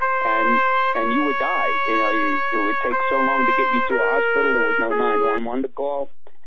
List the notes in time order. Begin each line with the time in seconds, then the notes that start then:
0.00 C5
0.93 C#5
2.91 C5
3.90 A#4
4.90 G#4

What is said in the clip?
And, and you would die. You know, you, it would take so long to get you to a hospital. There was no 911 to call.